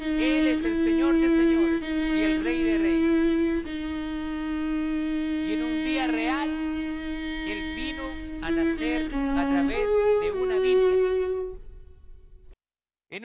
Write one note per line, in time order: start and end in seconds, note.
0.00 0.61 D#4
0.61 1.81 E4
1.81 2.42 D#4
2.43 3.64 E4
3.65 8.47 D#4
8.47 8.77 E4
8.77 9.08 D#4
9.11 9.72 C#4
9.72 10.32 G#4
10.32 11.53 F#4